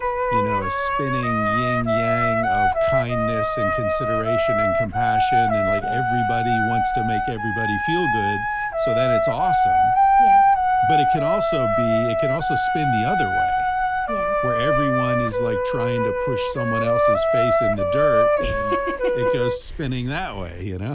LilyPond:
\new Staff \with { instrumentName = "flute" } { \time 4/4 \tempo 4 = 98 b'4 cis''4 dis''4 e''4 | fis''8 e''8 dis''2 e''4 | fis''4 e''8 fis''2~ fis''8 | gis''2~ gis''16 e''4 fis''8.~ |
fis''16 g''4 fis''4 e''4.~ e''16~ | e''16 fis''2~ fis''8. d''4~ | d''4 b'2 cis''8 d''8 | e''4 d''4 cis''4 b'4 | }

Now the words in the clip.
you know, a spinning yin yang of kindness and consideration and compassion, and like yes. everybody wants to make everybody feel good. So then it's awesome. Yeah. But it can also be, it can also spin the other way. Yeah. Where everyone is like trying to push someone else's face in the dirt and it goes spinning that way, you know?